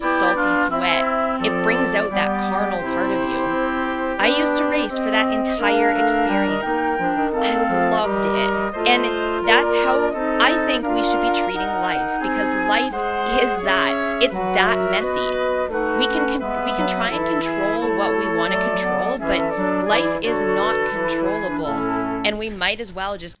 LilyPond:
<<
  \new Staff \with { instrumentName = "flute" } { \time 4/4 \tempo 4 = 86 d''4 e''4 d''2 | c''2 d''4 dis''4 | f''4 g''16 dis''16 g''4 f''4 dis''8~ | dis''4. d''4 dis''4 f''8~ |
f''8 fis''4 gis''4 fis''4 e''8~ | e''8 fis''8 e''8 dis''4 b'4 e''8~ | e''4. cis''4 d''4 e''8 | d''4 cis''8 b'4. a'4 | }
  \new Staff \with { instrumentName = "oboe" } { \time 4/4 g'8 f'8 e'4 a'4 g'4~ | g'1 | ais'2~ ais'8 a'4 ais'8~ | ais'8 c''4 ais'4 a'4 ais'8~ |
ais'4. gis'4 c''4 cis''8~ | cis''8 b'8 ais'8 b'4 fis'4 b'8~ | b'8 a'8 gis'8 a'2 gis'16 a'16~ | a'8 gis'8 a'4. gis'8 e'4 | }
  \new Staff \with { instrumentName = "clarinet" } { \time 4/4 e'8 d'8 c'2 b4 | e'2 d'4 c'4 | d'4. dis'8 d'8 c'4 g'8~ | g'8 f'2 dis'4 f'8~ |
f'8 dis'2 gis'4.~ | gis'8 fis'2 dis'8 cis'8 b8~ | b8 e'2 a8 b8 cis'8 | d'8 e'8 fis'4 e'8. d'16 cis'4 | }
  \new Staff \with { instrumentName = "bassoon" } { \time 4/4 b4 c'4 f4 g4 | c4 c'4 b4 c'4 | ais8 a8 g8 ais8 f16 dis8. f8 g8~ | g8 a4 ais4 c'4 d'8~ |
d'8 dis'4 c'4 gis4 cis'8~ | cis'8 fis4 b4 a4 gis8 | fis8 e4 a4 fis4 e8 | fis8 e8 d4 e4 a,4 | }
>>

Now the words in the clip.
salty sweat. It brings out that carnal part of you. I used to race for that entire experience. I loved it. And that's how I think we should be treating life because life is that. It's that messy we can, can we can try and control what we want to control but life is not controllable and we might as well just